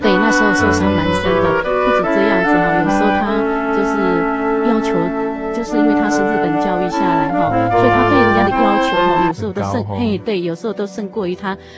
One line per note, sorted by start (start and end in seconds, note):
0.00 0.57 B3
0.00 1.20 D4
0.00 0.81 F#4
0.00 1.22 B4
0.57 0.78 A3
0.80 1.00 G3
0.80 1.42 B4
1.04 1.23 F#3
1.22 1.63 E3
1.22 1.62 G4
1.22 1.63 C#5
1.43 1.63 A#4
1.63 2.02 B3
1.63 2.02 F#4
1.63 2.02 B4
1.63 2.03 D5
2.02 2.43 C#4
2.02 2.42 E4
2.02 2.83 A4
2.02 2.43 E5
2.43 3.25 D4
2.43 2.83 D4
2.43 2.84 F#5
2.83 3.24 G3
2.83 3.24 B4
2.83 3.25 G5
3.24 5.66 A3
3.24 5.67 C#4
3.24 7.69 A4
3.24 5.69 E5
5.66 6.06 D4
5.66 6.88 D4
5.66 6.90 F#5
6.08 6.48 D3
6.52 6.90 D4
6.88 7.30 C#4
6.88 7.29 E4
6.88 7.29 A5
7.29 7.49 D4
7.29 8.10 F5
7.49 7.70 C4
7.49 7.70 E4
7.69 7.91 A#3
7.69 8.51 F4
7.69 8.50 D5
7.91 8.11 A3
8.11 8.32 A#3
8.11 8.91 G5
8.34 8.49 G3
8.49 8.90 C4
8.49 8.91 E4
8.49 9.31 C5
8.91 9.31 F3
8.91 9.12 F4
8.91 9.31 A5
9.12 9.31 E4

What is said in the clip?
对，那时候受伤蛮深的。嗯、不止这样子哈，有时候他就是要求，就是因为他是日本教育下来哈，哦、所以他对人家的要求哈，有时候都胜，嘿，对，有时候都胜过于他